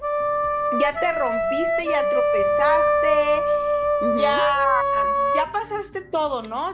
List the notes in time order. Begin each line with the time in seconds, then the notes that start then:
0.00 D5
0.94 E5
1.83 D5
4.53 C#5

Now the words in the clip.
Ya te rompiste, ya tropezaste, ya, ya pasaste todo, ¿no?